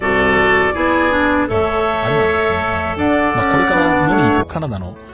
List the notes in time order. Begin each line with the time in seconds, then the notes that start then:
0.00 C2 F#4 A4 D5
0.74 B3 E4 G#4
1.11 D4
1.47 A3 A4 C#5 E5
2.96 D4 D5 F#5
3.36 C#4
3.71 B3 D4
4.07 A3 C#5